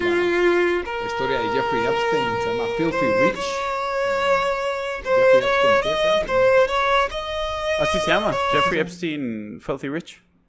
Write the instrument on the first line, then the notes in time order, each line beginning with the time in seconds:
violin
0.00 F4
0.85 A#4
2.91 C5
3.35 C#5
5.04 C5
5.41 C#5
5.81 D#5
6.27 C5
6.67 C#5
7.10 D#5
8.31 C#5